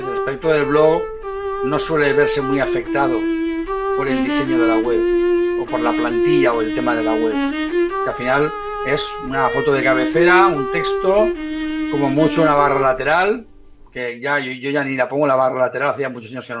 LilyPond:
\new Staff \with { instrumentName = "viola" } { \time 4/4 \tempo 4 = 148 g'4 a'2 g'4~ | g'4 a'4 g'8 f'8 e'4~ | e'4 g'4 c'8 d'8 e'4 | f'2 dis'4 f'4 |
dis'2 cis'8 dis'8 f'8 g'8 | gis'2. ais'4 | dis'4 f'4 g'4. f'8 | dis'2 d'4 g'4 | }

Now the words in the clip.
El aspecto del blog no suele verse muy afectado por el diseño de la web o por la plantilla o el tema de la web. Que al final es una foto de cabecera, un texto, como mucho una barra lateral, que ya yo, ya ni la pongo la barra lateral, hacía muchos años que no